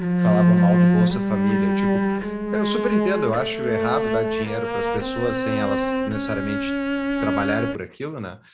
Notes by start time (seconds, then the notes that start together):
0.00 F3
1.10 G3
2.21 G#3
3.35 A3
4.45 A#3
5.00 C4
6.11 C#4